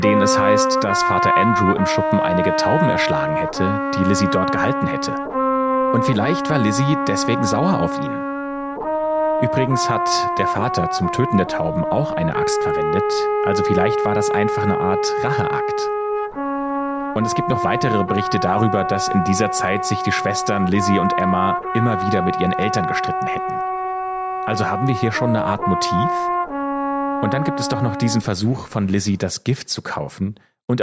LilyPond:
\new Staff \with { instrumentName = "trombone" } { \time 4/4 \tempo 4 = 68 c'4 f'4 dis'2 | cis'2 c'4 cis'4~ | cis'2 dis'4 f'4 | fis'8 f'8 dis'4 gis'2~ |
gis'2~ gis'8 cis'4 f'8~ | f'8 fis'2. f'8~ | f'8 fis'2.~ fis'8~ | fis'8 dis'8 f'4 cis'2 | }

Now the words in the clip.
denen es heißt, dass Vater Andrew im Schuppen einige Tauben erschlagen hätte, die Lizzie dort gehalten hätte. Und vielleicht war Lizzie deswegen sauer auf ihn. Übrigens hat der Vater zum Töten der Tauben auch eine Axt verwendet, also vielleicht war das einfach eine Art Racheakt. Und es gibt noch weitere Berichte darüber, dass in dieser Zeit sich die Schwestern Lizzie und Emma immer wieder mit ihren Eltern gestritten hätten. Also haben wir hier schon eine Art Motiv? Und dann gibt es doch noch diesen Versuch von Lizzie, das Gift zu kaufen und